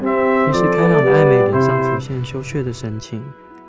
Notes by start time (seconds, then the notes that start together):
0.00 C4 G4 E5
0.52 F3 A4 D5
0.78 B3
0.91 A3
1.00 G3 B3 G4
1.51 C3 E4 C5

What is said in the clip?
平时开朗的爱美脸上浮现羞怯的神情。